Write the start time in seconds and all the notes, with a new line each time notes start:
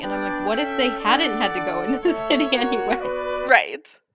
0.00 B3 D4 D5 G5
0.50 C#4 A4 E5
0.99 D4 D5 F#5
1.52 D3
2.01 A3 C#5 E5
2.49 A#3 F#4 F#5
3.00 B3 B4 D5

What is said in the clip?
And I'm like, "What if they hadn't had to go into the city anyway?" Right.